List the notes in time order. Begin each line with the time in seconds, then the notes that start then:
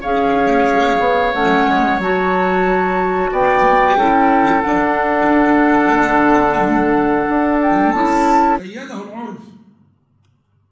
0.00 C#4 G#4 C#5 F5
0.99 B3
1.33 A3 C#4 F#5
1.66 G#3
1.98 F#3 F#4 A5
3.31 B3 D5 G5
3.96 C#4 E4 A4
4.61 D4 F#5
5.94 D3
7.28 D4
7.62 G5
7.91 C#4 E4 A5